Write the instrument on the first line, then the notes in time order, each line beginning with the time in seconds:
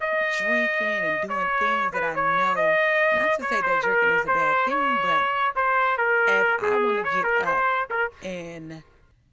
trumpet
0.00 D#5
1.28 C#5
1.93 B4
2.14 C#5
2.55 D#5
3.41 C#5
3.62 C5
3.82 A#4
4.27 C5
4.69 C#5
5.55 C5
5.97 A#4
6.62 G#4
7.03 C#5
7.23 A#4
7.45 C5
7.90 A#4